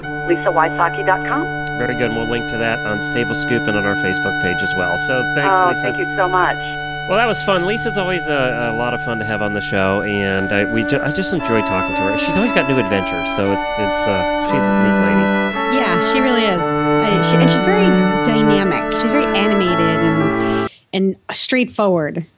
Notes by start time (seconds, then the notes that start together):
0.00 D3 D4 A4 F#5
10.35 D4
11.38 C#4 E4 A5
11.90 D4
12.43 E4
12.90 G5
13.41 D4 F#5
14.48 G3 B4 E5
15.52 A3 C#4 A4
16.56 D3 D4 F#5
17.10 E3
17.59 F#3
18.12 D3
18.61 A3 E5
19.13 E4
19.63 A2 C#4 A4
20.19 G4